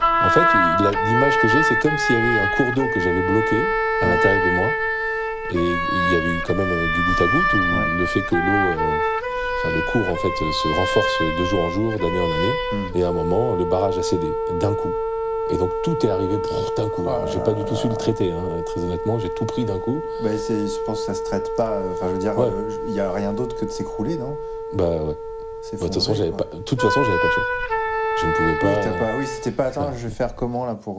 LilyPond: \new Staff \with { instrumentName = "oboe" } { \time 4/4 \tempo 4 = 65 e'4 a'4 gis'4 a'4~ | a'2 cis''4 d''4~ | d''4 g'8 a'8 b'4 c''4~ | c''4 b'4 a'2~ |
a'1~ | a'1~ | a'1~ | a'4 b'4 a'2 | }